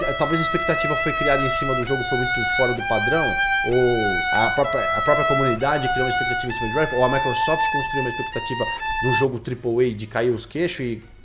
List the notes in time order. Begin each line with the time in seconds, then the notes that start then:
0.00 E5
1.85 F#5
2.78 G5
3.72 F#5
4.64 E5
5.60 F#5
6.49 A5
8.32 A#5
8.79 A5